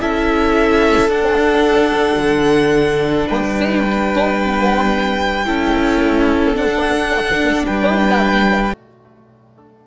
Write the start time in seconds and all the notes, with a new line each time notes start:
0.00 C#4 E4 A4 E5
1.08 D4 F#5
2.16 D3
3.27 G3 B4 G5
5.45 C#4 E4 A4
6.53 D4 F#5
7.65 G3 B4 G5